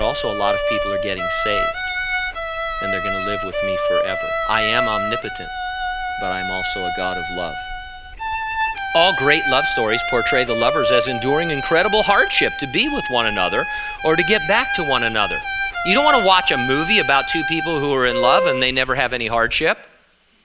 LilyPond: \new Staff \with { instrumentName = "violin" } { \time 4/4 \tempo 4 = 103 d''2 e''4 fis''4 | e''2 d''4 e''4~ | e''4 fis''2.~ | fis''2 a''4 g''4~ |
g''4 f''4 d''4 g''4~ | g''2 gis''2 | g''2 gis''8 g''8 f''4 | g''2. c''4 | }